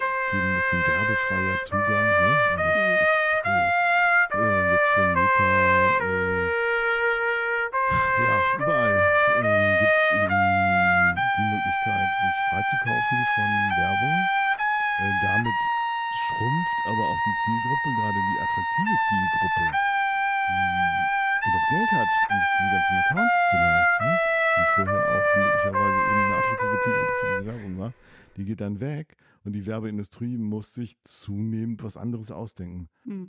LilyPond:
\new Staff \with { instrumentName = "trumpet" } { \time 4/4 \tempo 4 = 70 c''2 d''4 dis''4 | f''4 d''4 c''4 ais'4~ | ais'4 c''4 d''4 dis''4 | f''4 g''2 gis''4 |
g''4 gis''4 ais''2~ | ais''2 a''4 g''4~ | g''4 a''4 g''4 f''4 | e''4 d''4 c''4 b'4 | }